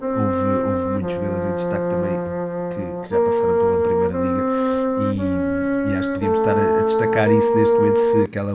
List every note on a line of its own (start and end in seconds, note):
0.00 1.01 C4
1.01 3.08 F3
3.10 4.11 A#3
4.11 5.14 C4
5.16 6.20 C#4
6.20 7.23 A3
7.23 8.26 A#3